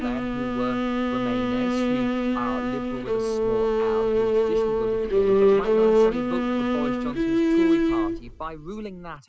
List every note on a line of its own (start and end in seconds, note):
0.00 3.05 B3
3.06 5.10 A3
5.10 5.61 G3
5.64 6.12 A3
6.12 7.14 B3
7.15 8.17 E4